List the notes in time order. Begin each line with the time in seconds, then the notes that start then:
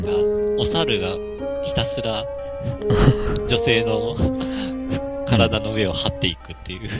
0.01 G#3
1.38 C#4
2.78 G#3
3.48 A#3
4.18 C4
4.89 C#4